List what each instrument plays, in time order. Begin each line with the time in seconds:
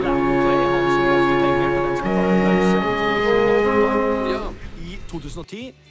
0.00 cello C#3, trombone C#4, viola F4, oboe C#5
2.04 cello F#3, viola A#4, oboe D#5
2.81 cello G#3, viola G#4
3.22 trombone A#3
3.61 trombone C4
4.20 viola F#4